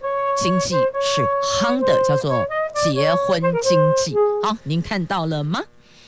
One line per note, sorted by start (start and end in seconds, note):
0.00 0.68 C#5
0.69 0.90 C5
0.90 1.78 C#5
1.78 2.24 C5
2.27 2.48 C#5
2.48 2.71 D#5
2.73 2.92 D5
2.92 3.38 C#5
3.41 3.52 C5
3.52 3.62 A#4
3.62 4.08 C5
4.08 4.53 G#4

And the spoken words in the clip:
经济是夯的，叫做结婚经济。好，您看到了吗？